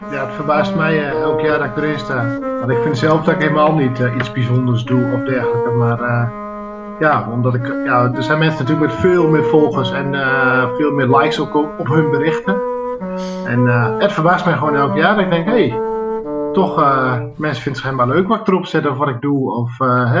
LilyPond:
\new Staff \with { instrumentName = "bassoon" } { \time 4/4 \tempo 4 = 111 gis4 g4 dis4 gis4 | cis'8 c'8 ais8 gis8 fis4 gis4~ | gis4 cis'4 ais4 gis4~ | gis2 cis'4 dis'4 |
e'4 ais4 fis4 b4~ | b8 ais8 gis4 ais4 b4 | fis4 b8 a8 gis4 a8 g8 | fis8 d8 a4 d2 | }